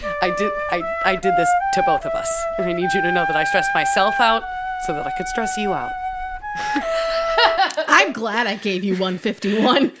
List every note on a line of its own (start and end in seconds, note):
0.01 0.79 D5
0.79 1.19 E5
1.22 1.59 F5
1.59 1.99 G5
2.00 2.80 E5
2.80 4.39 G5
4.39 6.39 F#5
6.41 6.80 G#5
6.80 7.58 E5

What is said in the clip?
I did I I did this to both of us. And I need you to know that I stressed myself out so that I could stress you out. I'm glad I gave you 151.